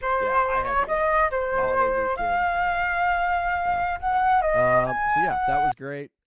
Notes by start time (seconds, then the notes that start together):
0.01 C5
0.64 C#5
0.87 D#5
1.30 C5
2.16 F5
4.00 F#5
4.41 D#5
4.86 G#5
5.29 F#5